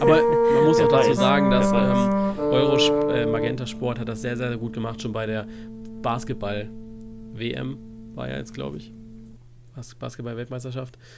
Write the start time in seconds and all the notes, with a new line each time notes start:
0.00 A#3
1.15 G3
2.36 D3
3.51 A3